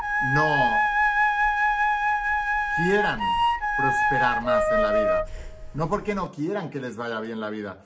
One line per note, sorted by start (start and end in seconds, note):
0.00 3.18 G#5
3.18 3.59 A#5
3.60 4.42 G#5
4.44 5.26 D#5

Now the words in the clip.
no quieran prosperar más en la vida. No porque no quieran que les vaya bien la vida.